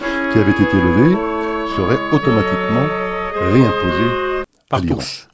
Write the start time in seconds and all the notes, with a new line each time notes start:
0.00 C#4 E4 G#4 C#5
0.58 B3
1.11 A3 C#5
1.69 G#3
2.21 F#3 A4 D#5
3.31 G#3 G#4 C5
3.87 F#4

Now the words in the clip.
qui avaient été levées seraient automatiquement réimposées par à l'Iran.